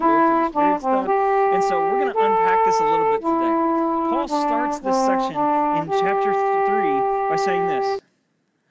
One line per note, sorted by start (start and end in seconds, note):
0.00 0.50 E4
0.53 0.79 D4
0.80 1.05 C4
1.05 2.11 G4
2.13 3.19 A4
3.19 4.25 E4
4.26 4.79 D4
4.81 5.31 C4
5.31 5.84 D4
5.86 7.98 G4